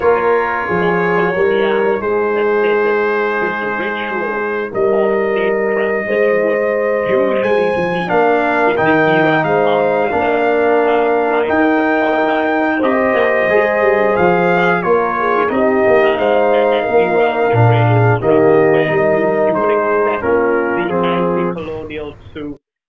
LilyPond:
<<
  \new Staff \with { instrumentName = "trumpet" } { \time 4/4 \tempo 4 = 89 cis''2. c''4~ | c''2. dis''4~ | dis''2. gis''4 | f''4 g''4 f''2~ |
f''4 g''2 dis''4~ | dis''4 f''4 cis''4 dis''4 | f''2. dis''4~ | dis''4 c''4 ais'4 gis'4 | }
  \new Staff \with { instrumentName = "horn" } { \time 4/4 ais'4 gis'4 ais'4 gis'4~ | gis'2. ais'4~ | ais'4 c''2. | ais'2 c''4 ais'4~ |
ais'2. c''4~ | c''2 ais'8 gis'8 g'4 | c''4 ais'4. gis'8 g'4 | ais'4 gis'4 f'2 | }
  \new Staff \with { instrumentName = "trombone" } { \time 4/4 f'2 dis'2~ | dis'1~ | dis'1 | d'4 dis'2 d'4~ |
d'4 dis'2 g'4 | gis'2 f'4 dis'4~ | dis'2 d'4 ais4 | dis'2 cis'4 c'4 | }
  \new Staff \with { instrumentName = "tuba" } { \time 4/4 ais4 f4 g4 gis4~ | gis2. g4~ | g4 gis4. g8 gis8 f8 | ais4 dis4 gis4 ais4~ |
ais4 dis'2 c'8 ais8 | gis8 g8 f4 ais4 c'8 ais8 | gis4 ais4 ais,4 dis4 | g4 gis4 ais4 f4 | }
>>